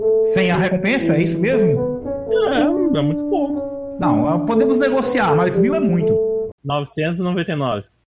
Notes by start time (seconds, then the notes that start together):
0.00 A3
0.51 F#3
0.99 E3
1.50 A3
1.75 B3
2.04 C#4
2.27 A3
2.54 D4
3.53 C#4
4.01 D4
4.51 A3
5.02 B3
5.26 A3
5.53 G3
5.99 A3